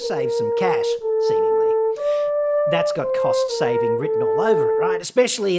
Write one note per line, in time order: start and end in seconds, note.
0.00 1.01 A#4
1.01 1.96 A4
1.96 2.98 D5
3.00 3.49 C5
3.49 3.99 A#4
3.99 5.01 A4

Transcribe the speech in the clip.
save some cash, seemingly. That's got cost saving written all over it, right? Especially